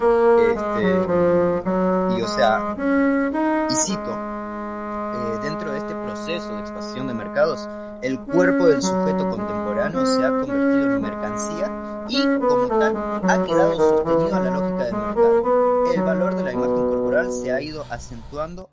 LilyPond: \new Staff \with { instrumentName = "bassoon" } { \time 4/4 \tempo 4 = 109 ais4 gis8 fis8 f4 fis4 | gis4 cis'4 dis'4 gis4~ | gis1~ | gis2. cis'4 |
fis4 gis4 c'4 cis'4 | gis2 cis'8 b8 a8 gis8 | fis8 e8 dis8 e8 fis4 gis8 ais8 | b4 fis4 b,2 | }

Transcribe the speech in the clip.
Este, y o sea, y cito, eh, dentro de este proceso de expansión de mercados, el cuerpo del sujeto contemporáneo se ha convertido en mercancía y, como tal, ha quedado sostenido a la lógica del mercado. El valor de la imagen corporal se ha ido acentuando